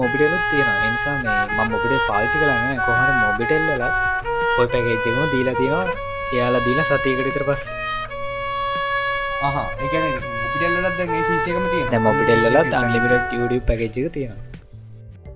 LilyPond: \new Staff \with { instrumentName = "oboe" } { \time 4/4 \tempo 4 = 141 gis'2. fis'8 gis'8 | ais'4 gis'4. fis'4. | gis'4 fis'4 ais'4 b'4~ | b'4 ais'8. b'16 cis''2~ |
cis''2 dis''4 cis''4~ | cis''2. c''4 | cis''2 a'4 b'4 | a'2 fis'2 | }